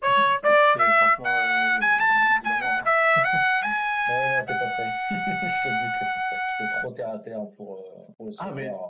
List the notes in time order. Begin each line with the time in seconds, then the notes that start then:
0.02 C#5
0.43 D5
0.78 E5
1.24 F#5
1.80 G#5
1.99 A5
2.44 G#5
2.61 F#5
2.85 E5
3.24 F#5
3.62 G#5
4.47 F#5